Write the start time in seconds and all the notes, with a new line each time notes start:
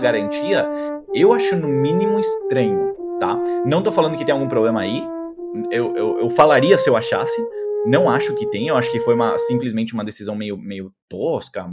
0.00 D4
1.08 G4
1.60 A4
2.40 G4
2.98 F4
3.74 E4
5.37 F4
6.44 C5
6.97 A#4
7.50 G#4
8.57 A#4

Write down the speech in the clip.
garantia, eu acho no mínimo estranho, tá? Não tô falando que tem algum problema aí, eu, eu, eu falaria se eu achasse, não acho que tenha, eu acho que foi uma, simplesmente uma decisão meio, meio tosca,